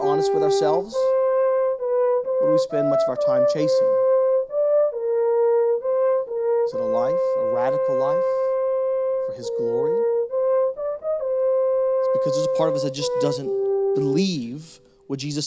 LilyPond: \new Staff \with { instrumentName = "horn" } { \time 4/4 \tempo 4 = 134 g'2 c''2 | b'4 c''4 e''4 d''4 | c''2 d''4 ais'4~ | ais'4 c''4 ais'4 c''4~ |
c''1~ | c''4 ais'2 c''4 | d''8 dis''8 c''2.~ | c''4 b'4 g'2 | }